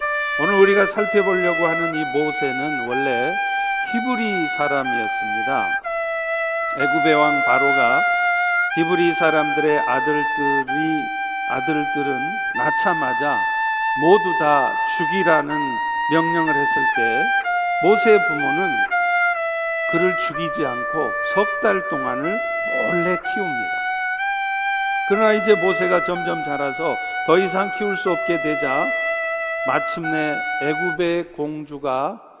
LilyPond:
\new Staff \with { instrumentName = "trumpet" } { \time 4/4 \tempo 4 = 62 d''4 e''4 fis''4 g''4 | fis''4 g''4 e''4 f''4~ | f''4 g''4 a''4 g''4~ | g''4 a''2. |
ais''4 a''8 g''8 f''4 g''8 f''8 | e''4 d''2 e''4 | fis''4 g''4 e''4 fis''4~ | fis''4 e''2 fis''4 | }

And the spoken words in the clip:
오늘 우리가 살펴보려고 하는 이 모세는 원래 히브리 사람이었습니다. 애굽의 왕 바로가 히브리 사람들의 아들들이 아들들은 낳자마자 모두 다 죽이라는 명령을 했을 때 모세의 부모는 그를 죽이지 않고 석 달 동안을 몰래 키웁니다. 그러나 이제 모세가 점점 자라서 더 이상 키울 수 없게 되자 마침내 애굽의 공주가